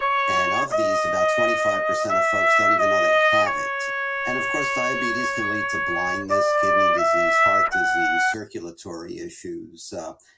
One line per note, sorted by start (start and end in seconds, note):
0.00 0.68 C#5
0.70 2.09 D#5
2.09 2.78 E5
2.78 3.46 D#5
3.46 6.25 C#5
6.29 6.98 D5
6.98 7.67 E5
7.71 8.34 F#5